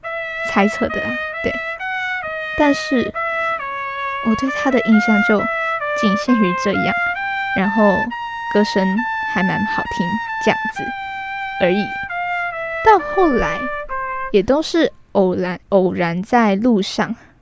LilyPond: \new Staff \with { instrumentName = "trumpet" } { \time 4/4 \tempo 4 = 134 e''2 dis''4 e''4 | fis''4 dis''2 e''4 | cis''2 d''8 e''8 f''4 | e''4 d''4 c''4 f''4 |
g''4 a''4 ais''2 | a''2 ais''4 a''4 | g''2. f''4 | e''4 d''2 c''4 | }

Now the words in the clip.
猜测的啦。对，但是我对他的印象就仅限于这样，然后歌声还蛮好听，这样子而已。到后来也都是偶然偶然在路上